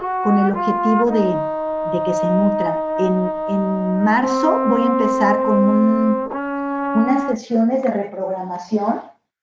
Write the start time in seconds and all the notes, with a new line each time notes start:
0.00 F#4
0.54 F4
1.06 D#4
4.19 C4
6.32 C#4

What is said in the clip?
con el objetivo de, de que se nutran. En, en, marzo voy a empezar con un, unas sesiones de reprogramación